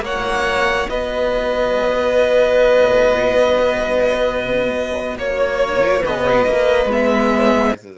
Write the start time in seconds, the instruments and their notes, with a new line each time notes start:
0.00 cello A#3, viola F#4, violin C#5 F#5
0.89 cello B3, violin B4 D#5
5.17 cello A#3, violin C#5
6.04 cello B3, violin B4 D#5
6.46 cello A#3
6.85 cello G#3, viola B3
6.92 violin E5